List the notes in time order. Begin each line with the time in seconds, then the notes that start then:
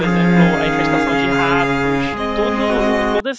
0.00 F3 C#4 G#4 F5
0.53 D#3
1.09 C#3
2.11 G#3 C4 D#5
2.69 F#4